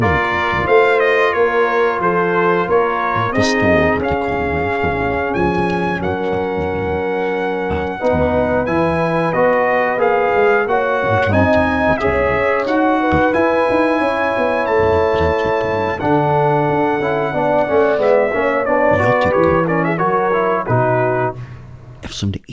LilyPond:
<<
  \new Staff \with { instrumentName = "trumpet" } { \time 4/4 \tempo 4 = 90 d''4 f''8 dis''8 cis''4 c''4 | cis''4 dis''4 f''2 | gis''4 fis''2.~ | fis''4 gis''4 dis''4 f''4 |
fis''4 gis''4 e''4 fis''4 | gis''2 a''2 | fis''2. e''4 | d''4 cis''8 d''16 e''16 cis''4 b'4 | }
  \new Staff \with { instrumentName = "horn" } { \time 4/4 ais'4 c''4 ais'4 a'4 | ais'4 gis'2.~ | gis'4 ais'2. | b'1 |
cis''4 dis''4 cis''4. b'8~ | b'4 cis''2. | a'2 d''4. cis''8~ | cis''8 b'4 ais'16 gis'16 ais'4 fis'4 | }
  \new Staff \with { instrumentName = "trombone" } { \time 4/4 f'1~ | f'4 dis'4 cis'2~ | cis'1 | dis'4 e'4 fis'4 gis'4 |
fis'4 dis'4 gis'4 fis'4 | e'1 | d'4. e'8 d'8 cis'8 b8 cis'8 | d'8 fis'8 g'8 cis'8 fis'8 e'8 dis'4 | }
  \new Staff \with { instrumentName = "tuba" } { \time 4/4 ais4 a4 ais4 f4 | ais4 c'4 cis'2 | f4 fis2. | b4 e4 b4 ais8 gis8 |
ais4 c'4 cis'4 dis'4 | e'8 dis'8 cis'8 b8 a2 | d4 d'8 cis'8 b8 a8 gis8 ais8 | b4 e4 fis4 b,4 | }
>>